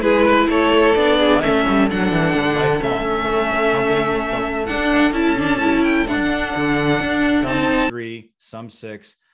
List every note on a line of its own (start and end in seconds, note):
0.00 0.47 G#3
0.00 0.96 E4
0.00 0.25 G#4
0.00 0.47 B4
0.25 0.48 B4
0.48 0.95 A3
0.48 1.18 A4
0.48 0.94 C#5
0.94 1.41 B3
0.94 1.42 D4
0.94 1.41 D5
1.18 1.41 G#4
1.41 1.65 A3
1.41 1.88 C#4
1.41 7.90 A4
1.41 1.89 E5
1.67 1.91 G3
1.90 2.11 F#3
1.90 2.80 D4
1.90 2.82 F#5
2.11 2.33 E3
2.33 2.80 D3
2.80 4.68 A3
2.80 4.66 C#4
2.80 4.66 E5
4.66 5.11 D4
4.66 5.13 D4
4.66 5.12 F#5
5.11 6.04 C#4
5.11 5.37 E4
5.11 5.83 A5
5.37 5.60 D4
5.60 6.06 E4
5.83 6.07 G5
6.07 6.54 D4
6.07 7.46 D4
6.07 7.47 F#5
6.56 7.00 D3
7.00 7.44 D4
7.44 7.90 C4
7.44 7.90 D#4
7.44 7.90 A5